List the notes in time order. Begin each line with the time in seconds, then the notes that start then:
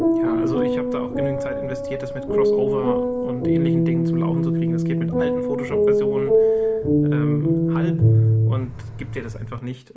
0.00 E4
0.54 B3
1.13 C#4
2.28 G#3
2.83 B3
3.42 E3
5.12 B3
5.70 G#3
6.26 A3
6.84 D3
7.41 E3
7.99 A2